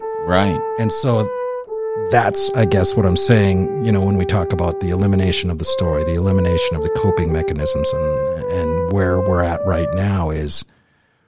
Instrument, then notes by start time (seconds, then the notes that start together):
horn
0.00 A4
1.10 B4
1.67 A4
2.21 G4
5.63 C5
6.20 B4
6.75 A4
7.28 G4
7.58 C5
8.39 B4
8.94 C5
9.51 D5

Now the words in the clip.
Right. And so that's, I guess, what I'm saying. You know, when we talk about the elimination of the story, the elimination of the coping mechanisms, and and where we're at right now is,